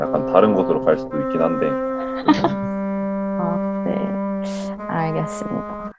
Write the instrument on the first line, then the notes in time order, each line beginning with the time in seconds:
bassoon
0.00 C3
1.09 C4
2.27 G3
4.77 G#3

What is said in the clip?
약간 다른 곳으로 갈 수도 있긴 한데 네, 알겠습니다.